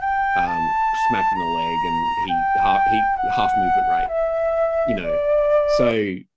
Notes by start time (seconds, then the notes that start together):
0.00 G5
0.46 A5
1.35 A#5
2.28 G5
3.16 F#5
4.07 E5
5.02 D5